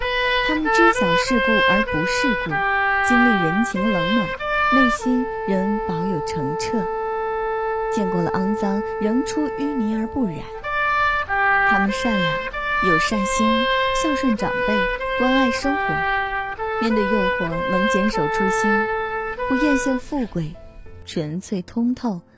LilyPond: \new Staff \with { instrumentName = "oboe" } { \time 4/4 \tempo 4 = 96 b'4 a'8 b'8 c''4 b'4 | g'2 c''4 d''4 | a'1~ | a'1~ |
a'4 d''4 g'4 c''4 | d''4 c''2 b'4 | c''4 g'4. a'8 b'4 | c''4 a'2 b'4 | }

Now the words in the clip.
她们知晓世故而不世故，经历人情冷暖，内心仍保有澄澈，见过了肮脏，仍出淤泥而不染。她们善良。有善心，孝顺长辈，关爱生活，面对诱惑能坚守初心，不艳羡富贵，纯粹通透，